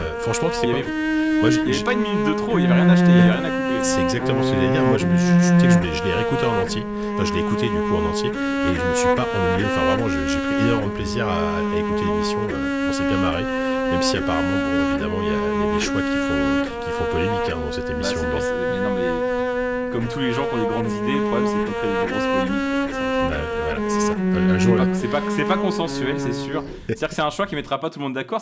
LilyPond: \new Staff \with { instrumentName = "cello" } { \time 4/4 \tempo 4 = 72 ais4 dis'4 gis4 f4 | c'4 c4 f4 ais4 | gis2 cis'8 b8 ais8 c'8 | cis'4 gis2 cis'4 |
c'4 cis'4 gis4 cis'4 | ais4 b2. | ais4 gis4 ais8 c'8 cis'8 c'8 | ais8 gis8 fis4 gis4 cis4 | }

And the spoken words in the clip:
franchement c'est pas avait- moi je- il n'y avait je- pas une minute de trop, il n'y avait rien acheté, il n'y avait rien à couper. c'est exactement ce que j'allais dire. Moi, je me, je, je sais que je, l'ai- réécouté en entier. Enfin, je l'ai écouté du coup en entier et je me suis pas ennuyé. Enfin, vraiment, j'ai pris énormément de plaisir à, à écouter l'émission. Euh, on s'est bien marré, même si apparemment, bon, évidemment, il y a, y a des choix qui font, qui, qui font polémique hein, dans cette Bah, émission. pour mais... non, mais comme tous les gens qui ont des grandes idées, le problème c'est qu'on crée des grosses polémiques, quoi. C'est ça aussi. Bah, voilà, c'est ça. Un, jour, pas, c'est pas, c'est pas consensuel, c'est sûr. C'est-à-dire que c'est un choix qui mettra pas tout le monde d'accord.